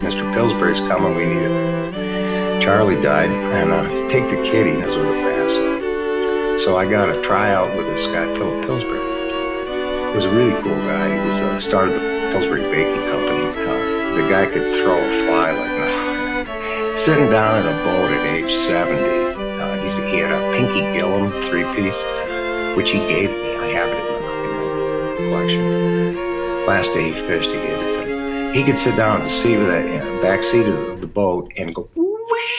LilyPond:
<<
  \new Staff \with { instrumentName = "violin" } { \time 4/4 \tempo 4 = 62 b'4 c''4 d''4 b'4 | c''4 b'4 a'4 d''4~ | d''4 cis''4 d''4 e''4 | fis''4 d''4 e''4 fis''4 |
g''8 fis''8 e''4 g''4 e''4 | d''2 dis''4 f''8 dis''8 | d''4 c''2 cis''4 | dis''4 f''2 cis''4 | }
  \new Staff \with { instrumentName = "violin" } { \time 4/4 g'2 a'4. g'8~ | g'8 fis'8 g'4 fis'4 b'4~ | b'4 fis'2 b'4 | a'4 g'8 fis'8 e'4 a'4 |
b'4 cis''4 d''4 c''4 | b'2 c''2 | ais'2 a'4 ais'4 | gis'4. ais'8 c''4 ais'4 | }
  \new Staff \with { instrumentName = "viola" } { \time 4/4 d'4 e'4 d'2 | c'4 d'8 e'8 fis'2 | e'2 d'2 | cis'4 d'4 a'8 g'8 fis'8 e'8 |
d'4 a'4 d'4 e'8 f'8 | g'2. f'4~ | f'4 g'4 f'2 | dis'4 cis'4 c'4 f'4 | }
  \new Staff \with { instrumentName = "cello" } { \time 4/4 g4 e4 fis4 g4 | a4 b8 cis'8 d'4 b4 | gis4 ais4 b8 a8 g4 | a4 b4 cis'4 d'8 cis'8 |
b4 a4 b4 c'4 | g2 c'8 ais8 a4 | ais4 dis4 f4 ais4 | c'4 cis'4 a4 ais4 | }
>>